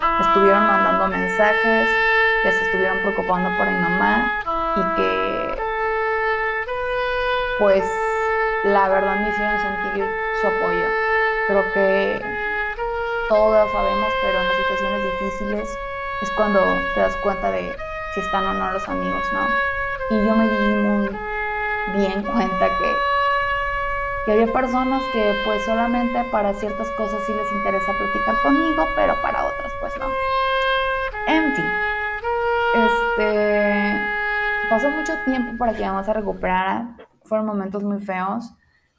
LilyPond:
\new Staff \with { instrumentName = "oboe" } { \time 4/4 \tempo 4 = 54 e'4 a'2 gis'4 | e'4 a'4 b'4 a'4 | gis'4 a'2 gis'8 ais'8 | c''2 cis''2 |
dis''4 cis''4 c''4 gis'4 | cis''2 c''2 | cis''2. c''4 | gis'4 ais'4 gis'2 | }